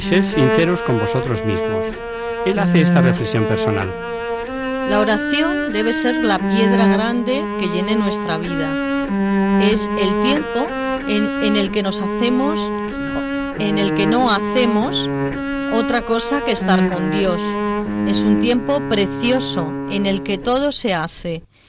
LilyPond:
\new Staff \with { instrumentName = "cello" } { \time 4/4 \tempo 4 = 94 g8 a8 ais4 a4 ais4 | f4 a4 ais4 c'4 | d'4 dis'4 g4 gis4~ | gis4~ gis16 cis'4 g4 gis8.~ |
gis16 ais8 c'8 cis'4 gis4.~ gis16~ | gis16 cis'4 dis4 gis4 cis8. | cis'4 ais4 fis8 dis8 gis4 | gis,4 cis2. | }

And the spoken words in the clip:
sed sinceros con vosotros mismos. Él hace esta reflexión personal. La oración debe ser la piedra grande que llene nuestra vida. Es el tiempo en, el que nos hacemos, en el que no hacemos otra cosa que estar con Dios. Es un tiempo precioso en el que todo se hace,